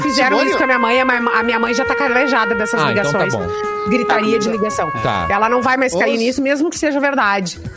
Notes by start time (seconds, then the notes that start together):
0.00 C5
1.11 A#4
3.38 G#4
4.52 C#5